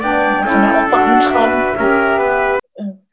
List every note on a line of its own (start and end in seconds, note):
0.00 0.43 B3
0.00 0.45 D4
0.00 0.43 D5
0.00 0.89 G5
0.43 0.86 C#4
0.43 0.88 E4
0.43 1.32 A4
0.86 1.73 D4
0.86 1.75 F#4
0.86 1.28 F#5
1.28 1.76 B4
1.28 2.59 E5
1.76 2.17 C#4
1.76 2.60 G4
1.76 2.18 A#4
2.17 2.60 B3
2.17 2.60 B4